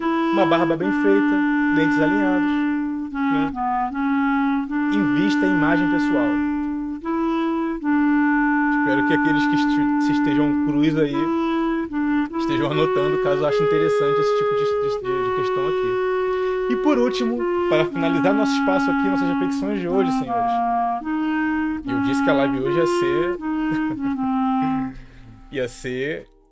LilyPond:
\new Staff \with { instrumentName = "clarinet" } { \time 4/4 \tempo 4 = 77 e'4 d'2. | cis'8 b8 cis'4 d'2~ | d'4 e'4 d'2~ | d'2~ d'16 e'4 d'8 e'16~ |
e'16 fis'4 gis'2 fis'8.~ | fis'2~ fis'16 f'8. cis'4~ | cis'4. c'8 ais4 dis'4 | cis'4 f'4 dis'8. cis'16 c'4 | }